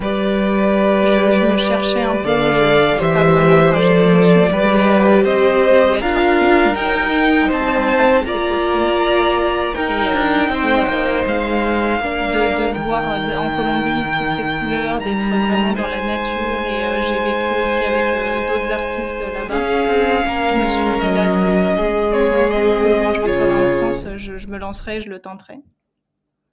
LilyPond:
<<
  \new Staff \with { instrumentName = "violin" } { \time 4/4 \tempo 4 = 80 d''2. f''4 | e''4 d''2 dis''4 | f''4 g''4 a''4 ais''4~ | ais''4 g''2 f''4~ |
f''4 g''2. | ais''4 gis''2.~ | gis''2 f''2 | dis''4. cis''8 dis''4 cis''4 | }
  \new Staff \with { instrumentName = "violin" } { \time 4/4 b'2. d''4 | c''2 b'4 c''4 | ais'2 c''4 d''4~ | d''4 ais'4 c''2 |
ais'1~ | ais'4 c''2.~ | c''2 gis'4 ais'4~ | ais'4 gis'2. | }
  \new Staff \with { instrumentName = "viola" } { \time 4/4 g'2. a'4 | g'4 a'4 g'2 | f'4 dis'2 f'4~ | f'4 dis'2. |
d'4 dis'2.~ | dis'1~ | dis'2 cis'2~ | cis'4. c'16 ais16 c'4 f'4 | }
  \new Staff \with { instrumentName = "cello" } { \time 4/4 g2. d4 | e4 f4 g4 c'4 | d'4 dis'4 c'4 ais4~ | ais4 dis'8 d'8 c'8 ais8 gis4 |
ais4 dis2. | g4 gis2.~ | gis2 cis'8 c'8 ais8 gis8 | fis4 gis2 cis4 | }
>>